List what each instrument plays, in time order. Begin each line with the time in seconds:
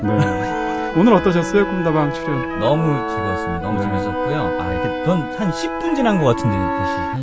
0.00 bassoon B3, clarinet D#4, oboe B4, flute F#5
0.47 bassoon A3
0.90 bassoon G#3, clarinet E4, flute G#5
1.38 bassoon F#3
1.80 bassoon E3
2.24 oboe C#5
2.49 oboe D#5
2.71 bassoon A3, oboe C#5, flute F#5
3.60 bassoon B3, clarinet D#4, oboe B4
5.37 bassoon E4, clarinet E4, flute G#5
5.83 bassoon D#4
6.29 bassoon C#4, oboe C#5, flute A5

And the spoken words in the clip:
네. 오늘 어떠셨어요? 꿈다방 출연. 너무 즐거웠습니다. 너무 네. 재밌었고요. 아, 이게 넌한 10분 지난 것 같은데 벌써 한